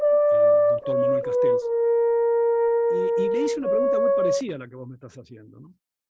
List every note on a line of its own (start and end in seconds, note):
0.00 0.80 D5
0.82 1.22 C#5
1.23 1.61 B4
1.61 3.61 A#4
3.61 4.41 C#5